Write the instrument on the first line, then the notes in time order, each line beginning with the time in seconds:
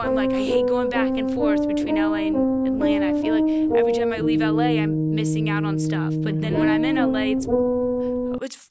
tuba
0.03 C4
0.48 B3
0.93 C4
1.39 D4
1.88 D#4
2.32 C4
2.79 D4
3.23 D#4
3.70 A#3
4.17 D#3
6.53 D#4
6.96 C4
7.47 B3